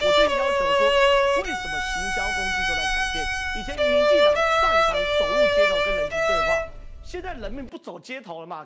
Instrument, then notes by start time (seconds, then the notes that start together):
violin
0.00 D5
0.27 C#5
1.44 F#5
3.77 D5
4.35 E5
4.93 D5
6.11 E5